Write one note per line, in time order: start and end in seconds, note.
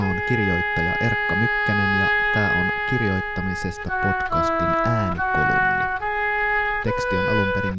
0.00 3.86 G#4
3.87 4.29 F#4
4.29 5.15 E4
5.17 6.00 F#4
6.00 6.86 G#4
6.86 7.71 B4